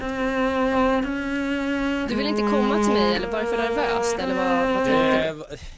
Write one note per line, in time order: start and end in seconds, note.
0.00 1.03 C4
1.03 2.08 C#4
2.10 3.15 G#3
3.18 4.19 A#3
4.19 5.23 C4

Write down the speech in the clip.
att vi sköter det här. Du vill inte komma till mig eller var det för nervöst eller vad, vad tänkte Det, du?